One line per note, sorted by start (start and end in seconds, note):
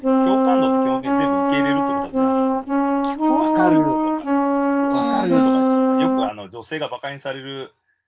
0.00 1.00 C4
1.00 2.06 C#4
2.10 2.63 C4
2.63 3.15 C#4
3.15 4.20 D#4
4.20 5.25 C#4
5.25 6.29 C4